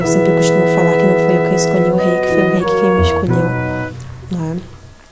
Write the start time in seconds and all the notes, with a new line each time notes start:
0.00 E3 B3 G#4 E5
1.95 F#3 F#4 D#5
2.29 E3
2.59 F#3 A#3 C#5
2.93 E2 E4
3.25 B2 F#3 D#4 B4